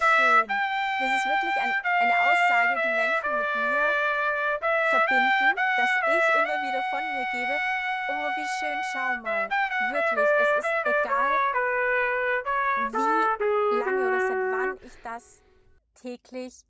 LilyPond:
\new Staff \with { instrumentName = "trumpet" } { \time 4/4 \tempo 4 = 130 e''4 g''2. | f''2 e''4 d''4~ | d''2 e''4 g''4 | fis''4 e''4 fis''2~ |
fis''1 | e''8 g''8 fis''8 e''8 d''4 e''8 d''8 | cis''4 b'2 cis''4 | a'4 gis'4 fis'2 | }